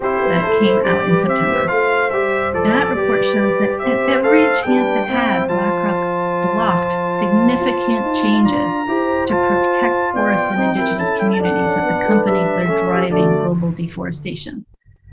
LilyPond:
<<
  \new Staff \with { instrumentName = "trumpet" } { \time 4/4 \tempo 4 = 142 c''2 d''4 e''4 | f''4 e''4 d''2~ | d''4 e''4 f''4 g''4~ | g''4 a''2.~ |
a''1 | ais''2 a''2 | g''2 a''8 g''16 a''16 fis''4~ | fis''4 e''2 d''4 | }
  \new Staff \with { instrumentName = "horn" } { \time 4/4 g'4 a'8 c''4 b'8 c''4~ | c''2. b'4~ | b'4 c''2 b'4 | c''1~ |
c''1 | d''4 c''2. | d''4 c''8 ais'8 a'2 | b'2 a'8 g'8 fis'4 | }
  \new Staff \with { instrumentName = "trombone" } { \time 4/4 e'2 g'2 | f'4 g'4 a'4 g'4~ | g'2 a'4 d'4 | e'4 f'2.~ |
f'1~ | f'4 g'4 f'2~ | f'4 dis'8 e'4. d'4~ | d'2 cis'4 a4 | }
  \new Staff \with { instrumentName = "tuba" } { \time 4/4 c'8 b8 a4 g4 c'8 b8 | a4 g4 f4 g4~ | g4 c'8 b8 a4 g4 | c'4 f2.~ |
f2 f'4 dis'4 | d'4 e'4 f'2 | b4 c'4 cis'4 d'8 cis'8 | b8 a8 g4 a4 d4 | }
>>